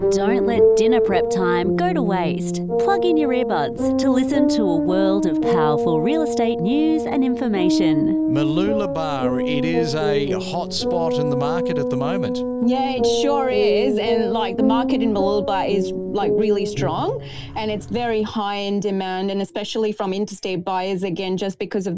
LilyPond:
\new Staff \with { instrumentName = "tuba" } { \time 4/4 \tempo 4 = 111 g4 a4 ais4 f4~ | f4 ais2 c'4 | d'4 dis'4 ais2~ | ais2 dis'2 |
cis'4 b4 ais8 gis8 fis4 | b1 | ais4 gis4 ais4 c'4 | cis'4 fis4 gis4 cis4 | }